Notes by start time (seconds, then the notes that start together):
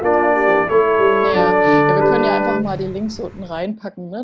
0.00 A#3 D4 F4 D5
0.34 G4
0.68 A3 E4 A4 C#5
0.98 G3
1.32 F#3 D4 D5
1.65 D3
2.00 G3 B4
2.29 G4